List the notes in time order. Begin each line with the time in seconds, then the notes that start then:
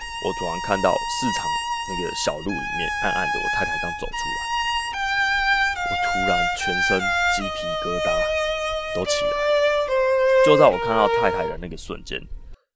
0.00 A#5
2.48 G#5
4.12 A#5
4.93 G5
5.75 F5
6.59 G5
6.99 F5
7.40 D#5
9.05 D5
9.88 C5
10.72 A#4